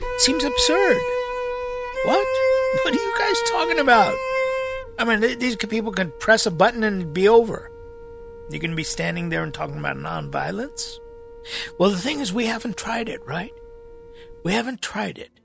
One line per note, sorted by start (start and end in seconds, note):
0.01 1.94 B4
1.94 2.89 C5
2.89 3.86 A#4
3.90 4.83 C5
4.83 14.51 A#4